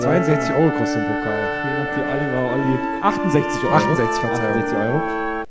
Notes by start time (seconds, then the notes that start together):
0.00 A3 C#4 A4 E5
0.60 D4 F#5
1.22 D3
1.83 D4
2.43 C#4 E4 A5
3.01 D4 F4 D5
3.63 G3 A#5
3.92 A3 A5
4.23 A#3 E4 G5
4.55 D4
4.86 A3 E4 C#5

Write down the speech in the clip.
62 Euro kostet so ein Pokal. Je nach die Oliver Olli. 68 Euro. 68, Verzeihung. 68 Euro.